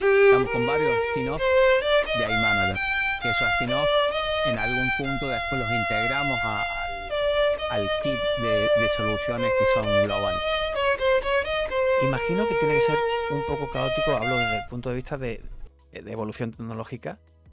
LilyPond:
\new Staff \with { instrumentName = "violin" } { \time 4/4 \tempo 4 = 131 g'4 ais'2 c''4 | d''8 dis''8 f''4 g''4 f''4 | d''4 dis''4 g''4 f''4~ | f''2.~ f''8 d''8~ |
d''8 dis''4 d''2~ d''8~ | d''8 c''4 d''8 dis''4. cis''8 | c''8 cis''8 dis''8 c''4 ais'4.~ | ais'2 dis''4 f''4 | }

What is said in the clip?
estamos con varios spin-offs de iManager. Esos spin-offs en algún punto después los integramos al, kit de, de soluciones que son globales. Imagino que tiene que ser un poco caótico, hablo desde el punto de vista de, evolución tecnológica.